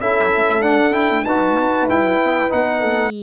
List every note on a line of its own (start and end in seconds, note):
0.00 0.61 C#4
0.00 0.62 E4
0.00 1.25 A4
0.00 0.62 E5
0.61 1.24 D4
0.61 0.92 D4
0.61 0.93 F#5
0.92 1.23 E4
0.92 1.24 G5
1.24 1.88 D#4
1.24 1.89 F#4
1.24 2.80 B4
1.24 1.87 A5
1.89 2.49 E4
1.89 2.51 E4
1.89 2.51 G5
2.49 3.10 B3
2.49 3.10 D#4
2.49 3.10 F#5
2.80 3.10 A4